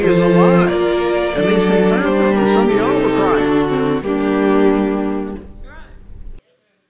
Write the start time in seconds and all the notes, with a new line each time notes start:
0.00 F3 F4 A4 C5
0.66 A#3 A#4 D5
1.34 F#3 D4 A4
2.00 G3 G4 C5
2.35 A#4
2.67 C3 D#4 A4
3.35 D3 D4 F#4
3.68 C4
4.01 G3 A#3 D4 G4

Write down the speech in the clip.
is alive. And these things happen. And some of y'all were crying. Amen. That's right.